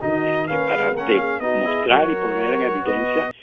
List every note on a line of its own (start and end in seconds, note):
0.00 0.49 D#3
0.00 0.47 D#4
0.00 0.47 F#4
0.00 0.47 D#5
0.47 0.72 A#3
0.47 0.71 C#4
0.47 0.93 B4
0.47 0.94 F5
0.71 0.94 G#3
0.71 0.95 B3
0.93 1.39 A#3
0.93 1.42 C#4
0.93 1.16 A#4
0.93 1.16 F#5
1.16 1.41 G#4
1.16 1.40 F5
1.39 1.86 B3
1.39 1.64 D#4
1.39 1.64 F#4
1.39 1.87 D#5
1.64 1.87 E4
1.64 1.87 G#4
1.87 2.84 F#3
1.87 3.31 F#4
1.87 2.81 A#4
1.87 2.85 C#5
2.81 3.31 B3
2.81 3.29 B4
2.81 3.31 D#5